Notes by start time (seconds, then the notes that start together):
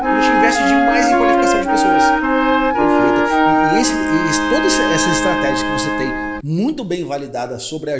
0.00 C4 D#4 G#4 G#5
0.54 C#4 F5
0.85 D#4
1.09 F4 C#5
1.36 C5
1.64 D#4 A#4 G5
2.20 C4 C5 G#5
2.74 D4 F4 A#4
3.29 D#4 G5
3.81 C5 G#5
3.87 G#3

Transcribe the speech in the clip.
A gente investe demais em qualificação de pessoas. Perfeita. E, e esse, e toda essa estratégia que você tem muito bem validada sobre a